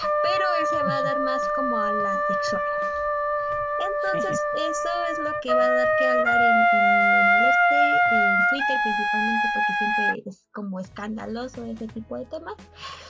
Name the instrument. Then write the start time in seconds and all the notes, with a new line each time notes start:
trumpet
0.00 D5
5.47 D#5
6.25 F5
8.58 G#5